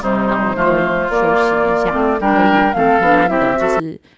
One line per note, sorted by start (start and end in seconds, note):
0.00 0.55 C3
0.00 0.55 G3
0.00 0.56 D#4
0.00 1.10 C5
0.55 1.09 F3
0.55 1.09 A3
0.55 2.19 F4
1.09 1.91 A#3
1.09 1.90 A#3
1.09 2.20 D5
1.90 2.20 A3
1.90 2.17 C4
2.20 2.74 G3
2.20 2.74 D4
2.20 2.75 A#4
2.20 2.73 G5
2.73 3.00 A3
2.73 3.01 C4
2.73 3.30 A4
2.73 3.27 F5
3.00 3.27 B3
3.00 3.26 D4
3.26 3.80 C4
3.26 3.54 E4
3.26 3.57 G4
3.26 3.80 E5
3.56 3.80 F#4
3.56 3.80 A4